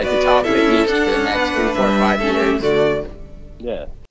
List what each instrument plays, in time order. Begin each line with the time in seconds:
0.00 cello B3, viola F#4, violin B4 D5
0.42 cello C#4, viola E4, violin A4 E5
0.87 cello D4, viola D4, violin F#5
1.10 cello C#4
1.31 cello B3, violin B4
1.53 cello A3
1.74 cello G3, violin E5
2.17 cello A3, viola C#4, violin A4
2.37 violin G4
2.60 cello D3, viola A3, violin F#4 D5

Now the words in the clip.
at the top of the East for the next three, four, five years. Yeah.